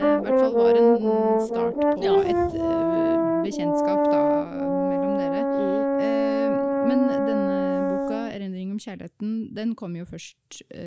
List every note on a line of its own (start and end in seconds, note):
0.00 0.23 D4
0.26 0.50 C4
0.50 1.00 A#3
1.00 1.48 A3
1.48 1.73 A#3
1.74 1.99 D4
2.00 2.24 G4
2.24 2.49 F4
2.49 3.49 E4
3.50 4.48 D4
4.48 8.36 C#4